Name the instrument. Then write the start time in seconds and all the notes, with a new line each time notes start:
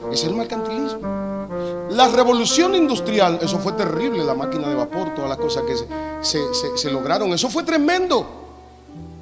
bassoon
0.00 A#2
0.50 A3
1.01 G3
1.48 F3
1.97 A#3
2.47 C4
2.93 F3
3.43 G3
3.67 A3
3.92 A#3
4.39 C4
4.63 D4
4.90 D#4
5.36 A#3
5.89 D#4
6.34 B3
6.82 C4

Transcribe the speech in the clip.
es el mercantilismo. La revolución industrial, eso fue terrible, la máquina de vapor, todas las cosas que se, lograron, eso fue tremendo.